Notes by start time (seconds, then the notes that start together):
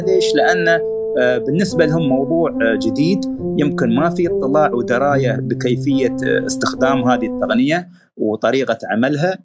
0.00 A3
1.70 B3
2.54 C4
3.38 F3
4.25 G3
5.09 C3
5.90 C4
6.77 B3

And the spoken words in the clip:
ليش؟ لأن آه، بالنسبة لهم موضوع جديد. يمكن ما في اطلاع ودراية بكيفية استخدام هذه التقنية وطريقة عملها.